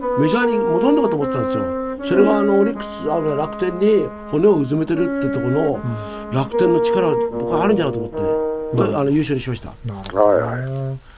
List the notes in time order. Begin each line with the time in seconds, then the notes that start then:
0.00 B3
0.39 A#3
1.19 C4
1.97 C#4
2.74 G#3
4.93 C#4
5.72 G#3
6.51 A#3
7.30 A#2
8.11 D#3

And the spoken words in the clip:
メジャーに戻るのかと思ってたんですよ。それがあのオリックスあの楽天に骨をうずめてるってところの楽天の力は僕はあるんじゃないかと思って、あの優勝にしました。なるほど。